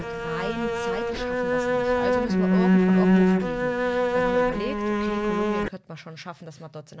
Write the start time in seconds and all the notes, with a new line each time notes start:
0.00 A#3
1.17 B3
2.28 F#3
3.41 B3
4.53 G#3